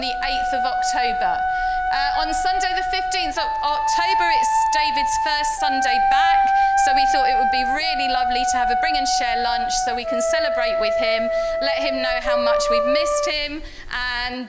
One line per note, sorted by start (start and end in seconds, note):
0.00 3.33 F#5
3.35 5.57 A5
5.57 7.79 G5
7.79 10.00 F#5
10.00 12.22 E5
12.22 13.33 D5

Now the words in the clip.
the 8th of October. Uh, on Sunday, the 15th of October, it's David's first Sunday back. So, we thought it would be really lovely to have a bring and share lunch so we can celebrate with him, let him know how much we've missed him, and